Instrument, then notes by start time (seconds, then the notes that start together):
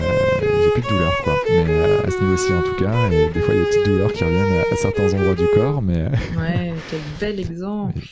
violin
0.00 C5
0.40 G#4
0.83 C#5
1.23 B4
1.44 A4
1.66 G#4
2.07 F#4
2.93 B4
3.10 A4
3.34 G#4
4.15 A#4
4.93 G#4
5.17 G4
5.36 G#4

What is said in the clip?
j'ai plus de douleur quoi. Mais à ce niveau-ci en tout cas et des fois il y a des petites douleurs qui reviennent à, certains endroits du corps mais ouais quel bel exemple.